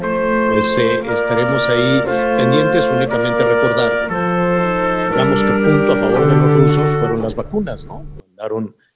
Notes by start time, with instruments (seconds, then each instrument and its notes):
0.00 double bass A3, viola F4, clarinet C5, trumpet C5
1.02 double bass A#3, trumpet A#4, clarinet D5
2.06 double bass A3, trumpet F4, clarinet C5
3.07 double bass A#3, trumpet A#4, clarinet D5
4.08 double bass F3, trumpet A4, clarinet C5
4.59 viola D#4
5.10 double bass G3, viola D4, clarinet A#4
5.62 trumpet G4
6.14 double bass D3, clarinet A4
6.68 trumpet F#4